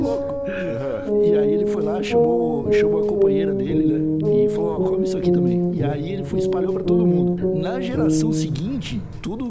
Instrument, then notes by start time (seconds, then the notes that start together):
tuba
0.00 C#4
1.05 G#3
2.10 A#3
2.64 G#3
3.15 G3
3.69 D#3
4.21 G#3
4.76 F#3
5.22 F3
5.79 C#3
6.31 F#3
6.85 F3
7.40 F#3
7.93 D#3